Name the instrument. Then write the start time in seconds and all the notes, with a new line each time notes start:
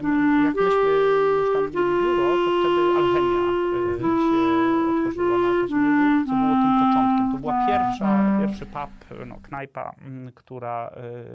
clarinet
0.00 D4
0.54 G4
1.73 F4
3.99 E4
5.15 F4
5.68 D4
6.24 C4
7.43 B3
7.97 G3